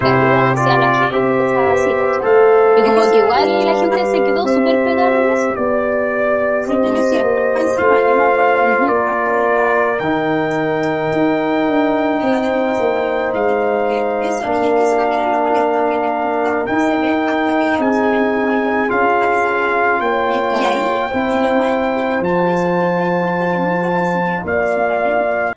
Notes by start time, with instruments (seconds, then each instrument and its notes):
0.00 tuba C3, trombone E4, horn G4, trumpet C5
0.56 trombone F4, trumpet D5
1.10 tuba C4, trombone G4, horn C5, trumpet E5
1.66 tuba B3
2.22 tuba A3, trombone A4, trumpet F5
3.32 tuba G3, trombone D4, horn B4
3.88 trombone G4
4.42 tuba C4, horn C5, trumpet E5
5.55 tuba B3, trumpet D5, horn D5
6.66 tuba C4, horn C5, trumpet D#5
7.21 tuba A#3
7.75 tuba A3, trombone F4, trumpet F5
8.87 tuba A#3, horn A#4, trumpet D5
9.99 tuba D#3, trombone D#4, trumpet G5
11.12 tuba D#4
11.67 tuba D4
12.21 tuba C4, horn C5
12.79 tuba A#3
13.33 tuba G#3, trumpet F5
14.43 tuba A#3, trombone D4, horn A#4
16.66 trombone D#4, tuba D#4, trumpet G5
17.78 tuba C4, horn G#4, trumpet G#5
18.87 tuba C#4, trombone F4, trumpet F5
19.99 tuba A#3, horn C#5, trumpet G5
21.09 tuba C4, trombone E4, horn C5
22.20 tuba F3, trombone F4, trumpet A5
24.44 tuba A#3, horn D5, trumpet F5